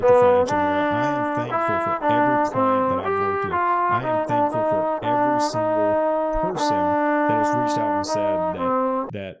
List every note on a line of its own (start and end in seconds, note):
0.01 0.47 B3
0.47 1.48 D4
1.50 2.01 E4
2.01 2.51 D4
2.52 3.03 C4
3.04 3.51 G4
3.51 4.02 F4
4.02 4.28 D#4
4.28 4.51 D4
4.51 5.02 D#4
5.02 5.53 D4
5.53 6.53 D#4
6.58 8.06 D4
8.06 8.56 D#4
8.56 9.07 C4